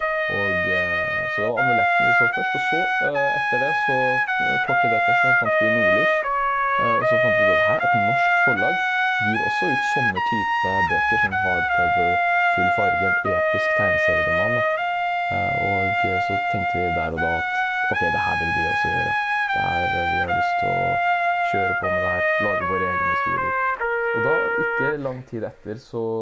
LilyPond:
\new Staff \with { instrumentName = "trumpet" } { \time 4/4 \tempo 4 = 77 dis''2 f''4 fis''4 | gis''4. fis''8 f''4 dis''4 | cis''4 dis''4 f''4 fis''4 | gis''4 ais''4 gis''8 fis''8 f''4~ |
f''4 dis''2 f''4~ | f''2 fis''4 gis''4~ | gis''4 g''4 f''2 | dis''4 cis''4 c''8 ais'4. | }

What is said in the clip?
Og, eh, så det var amuletten vi så først. Og så, eh, etter det, så, kort tid etter, så fant vi jo Nordlys. Og så fant vi ut at hæ, et norskt forlag gir også ut sånne type bøker. Sånn hardcover, full farge, en episk tegneserieroman. da. Og så tenkte vi der og da at ok, det her vil vi også gjøre. Det her, vi har lyst til å kjøre på med det her. Lage våre egne historier. Og da, ikke lang tid etter, så